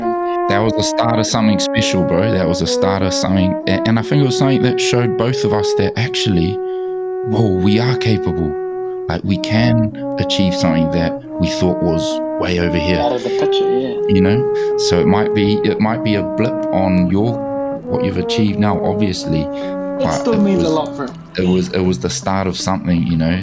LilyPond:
\new Staff \with { instrumentName = "horn" } { \time 4/4 \tempo 4 = 91 f'4 dis'4 cis'2 | b8 cis'8 dis'8 e'8 fis'2 | gis'4 fis'2.~ | fis'2 dis'4 cis'4~ |
cis'4 dis'2 d'4 | g'4 gis'2. | dis'2 cis'4 b8 ais8 | gis4 cis'2. | }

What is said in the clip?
And that was the start of something special, bro. That was the start of something, and I think it was something that showed both of us that actually, whoa, we are capable. Like we can achieve something that we thought was way over here, out of the picture, yeah. You know, so it might be it might be a blip on your what you've achieved now, obviously, it still it means was, a lot for him. It was it was the start of something, you know.